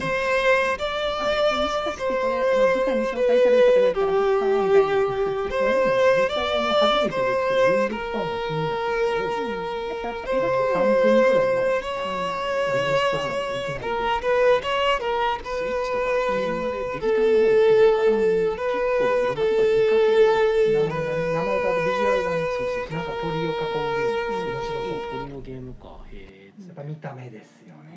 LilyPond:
\new Staff \with { instrumentName = "violin" } { \time 4/4 \tempo 4 = 76 c''4 d''4. c''4. | b'4 g'2 c''4 | d''4 c''4 ais'2~ | ais'4 c''2 cis''4~ |
cis''4. ais'8 b'8 cis''8 ais'8 b'8~ | b'4. a'2 b'8~ | b'8 a'2 b'4.~ | b'4 ais'2. | }